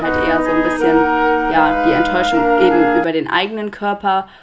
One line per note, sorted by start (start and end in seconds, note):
0.00 0.77 B3
0.00 2.30 D#4
0.00 0.40 F#4
0.00 0.76 D#5
0.44 0.79 G#4
0.77 1.53 A#3
0.77 1.53 A#4
0.77 1.54 F#5
1.53 2.29 G#3
1.53 2.29 B4
1.53 3.04 F5
2.29 3.04 A#3
2.29 3.04 D4
2.29 2.69 A#4
2.69 3.04 G#4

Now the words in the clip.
halt eher so ein bisschen ja die Enttäuschung eben über den eigenen Körper.